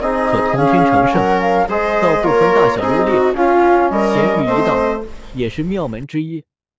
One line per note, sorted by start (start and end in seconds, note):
0.00 0.56 C4
0.00 0.56 D#4
0.00 1.12 G#4
0.00 0.56 D#5
0.56 1.67 C#4
0.56 1.12 C#4
0.56 1.12 F5
1.12 1.68 F#3
1.12 1.68 A#4
1.12 1.40 F#5
1.40 1.68 F5
1.68 2.22 G#3
1.68 2.23 G#4
1.68 2.24 C5
1.68 2.25 D#5
2.22 2.78 A#3
2.22 2.78 F4
2.22 2.79 A#4
2.22 2.77 C#5
2.77 3.34 C4
2.77 3.33 D#4
2.77 3.07 G#4
2.77 3.33 D#5
3.07 3.35 F#4
3.33 4.44 C#4
3.33 3.90 C#4
3.33 3.92 F4
3.33 3.90 F5
3.90 4.45 G3
3.90 4.47 A#4
3.90 5.01 D#5
4.44 5.04 A3
4.44 5.00 C4
4.44 5.03 C5